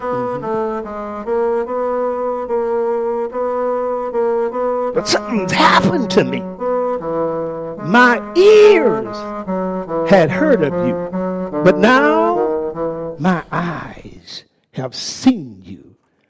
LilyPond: \new Staff \with { instrumentName = "bassoon" } { \time 4/4 \tempo 4 = 146 b4 a4 gis4 ais4 | b2 ais2 | b2 ais4 b4 | gis4 fis2. |
b4 e2 gis4~ | gis4 a4 gis4 fis4 | e4 fis4 f4 fis4 | d4 a4 dis4 e4 | }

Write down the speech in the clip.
Mm-hmm. But something's happened to me. My ears had heard of you, but now my eyes have seen you.